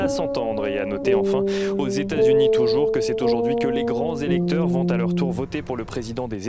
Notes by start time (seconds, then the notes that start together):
0.00 C#4
1.03 G3
2.14 A3
3.20 A#3
4.26 F3